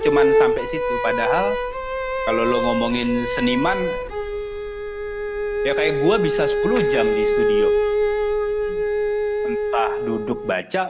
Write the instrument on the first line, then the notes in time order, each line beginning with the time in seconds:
viola
0.00 A4
0.56 B4
1.72 C5
2.90 B4
4.09 G#4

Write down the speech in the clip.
cuman sampai situ. Padahal kalau lo ngomongin seniman ya kayak gue bisa 10 jam di studio. Entah duduk baca